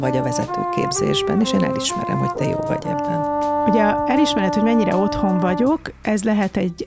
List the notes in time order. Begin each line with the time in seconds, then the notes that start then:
0.00 D4
0.47 F4
0.95 G4
1.42 C4
1.87 F4
2.37 D#4
2.83 D4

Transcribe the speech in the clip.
vagy a vezetőképzésben, és én elismerem, hogy te jó vagy ebben. Ugye elismered, hogy mennyire otthon vagyok, ez lehet egy,